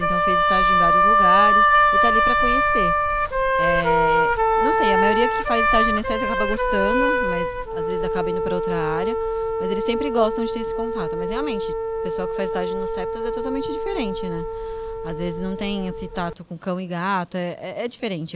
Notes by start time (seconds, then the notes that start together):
0.00 D5
3.30 C5
3.84 A#4
4.36 A4
5.44 D5
6.03 C5
6.57 B4
7.65 A4